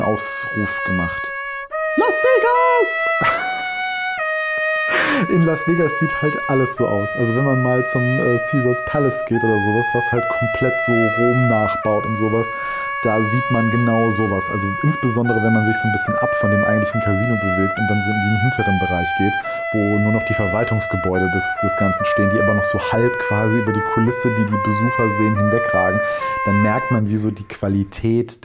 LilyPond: \new Staff \with { instrumentName = "trumpet" } { \time 4/4 \tempo 4 = 71 cis''2 dis''4 e''4 | fis''4 dis''4 cis''2 | dis''2. gis''4 | e''2 cis''2~ |
cis''2 fis''4 d''4 | e''4 fis''4 g''4 e''4~ | e''4 fis''8 e''8 d''4 b'4 | a'8 b'8 c''4 d''4 c''4 | }